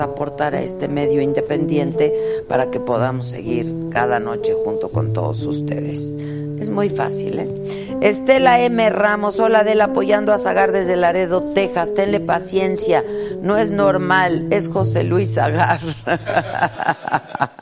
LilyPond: \new Staff \with { instrumentName = "tuba" } { \time 4/4 \tempo 4 = 122 cis4 fis4 a4 e4 | a4 b4 b,4 e4 | gis4 a4 a,4 d4~ | d2 g2 |
c'4 f4 fis4 g4 | c'4 b8 a8 b8 cis'8 d'8 b8 | gis8 e8 fis8 gis8 a8 gis8 fis8 e8 | d4 e4 a,2 | }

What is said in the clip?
aportar a este medio independiente para que podamos seguir cada noche junto con todos ustedes. Es muy fácil, ¿eh? Estela M. Ramos, hola Adela, apoyando a Zagar desde Laredo, Texas. Tenle paciencia, no es normal, es José Luis Zagar.